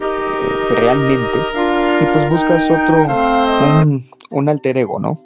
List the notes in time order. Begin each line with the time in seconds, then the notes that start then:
0.00 D#4 G4 A#4 D#5
1.53 D4 F4 F5
2.29 D#4 G5
3.07 A3 C4 C5 F5
3.45 D#5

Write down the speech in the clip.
eh, realmente y pues buscas otro, un, un alter ego, ¿no?